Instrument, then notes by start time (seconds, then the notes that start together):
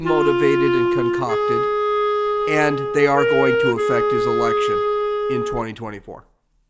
clarinet
0.03 F4
1.25 G#4
3.13 A#4
3.74 G#4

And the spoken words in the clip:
motivated and concocted, and they are going to affect his election in 2024.